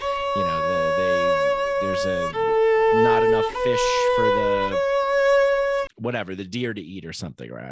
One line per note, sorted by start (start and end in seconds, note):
0.00 2.33 C#5
2.33 3.50 A4
3.53 4.71 B4
4.71 5.87 C#5